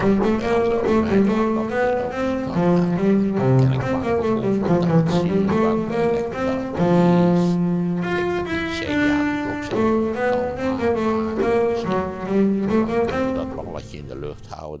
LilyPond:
\new Staff \with { instrumentName = "double bass" } { \time 4/4 \tempo 4 = 142 g8 a8 ais4 a8 g8 a4 | b4 c'4 f4 g4 | c4 c'8 ais8 a8 g8 f8 e8 | f8 g8 a4 ais4 c'4 |
f2. f'4 | e'4 d'2 a4 | b4 c'8 ais8 a4 ais4 | fis4 g4 a8 ais8 c'4 | }